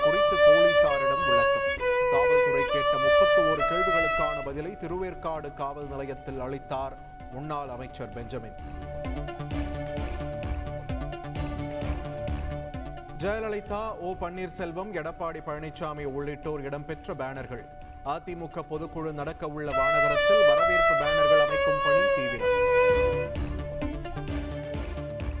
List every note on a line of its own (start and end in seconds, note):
0.00 0.88 D5
0.88 1.77 C#5
1.79 2.68 B4
2.68 3.58 D5
3.59 4.47 E5
4.47 19.69 F#5
19.71 20.14 E5
20.14 20.58 D5
20.58 21.03 E5
21.04 21.48 D5
21.48 22.38 C#5
22.39 23.28 B4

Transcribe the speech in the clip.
குறித்து போலீசாரிடம் விளக்கம். காவல்துறை கேட்ட முப்பத்து ஒரு கேள்விகளுக்கான பதிலை திருவேற்காடு காவல் நிலையத்தில் அளித்தார் முன்னாள் அமைச்சர் பெஞ்சமின். ஜெயலலிதா ஓ பன்னீர்செல்வம் எடப்பாடி பழனிசாமி உள்ளிட்டோர் இடம்பெற்ற பேனர்கள். அதிமுக பொதுக்குழு நடக்க உள்ள வானகரத்தில் வரவேற்பு பேனர்கள் அமைக்கும் பணி தீவிரம்.